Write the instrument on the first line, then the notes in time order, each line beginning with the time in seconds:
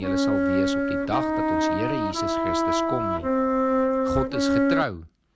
bassoon
0.00 C#4
1.10 D#4
2.14 E4
3.21 C4
4.31 C#4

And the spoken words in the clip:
julle sal wees op die dag dat ons Here Jesus Christus kom nie. God is getrou.